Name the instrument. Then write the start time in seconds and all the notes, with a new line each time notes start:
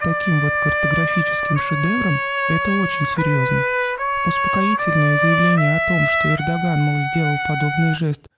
trumpet
0.00 D5
1.55 C#5
3.17 B4
3.97 C#5
4.78 D5
5.57 E5
6.37 F#5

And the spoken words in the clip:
таким вот картографическим шедевром– это очень серьезно. Успокоительное заявление о том, что Эрдоган, мол, сделал подобный жест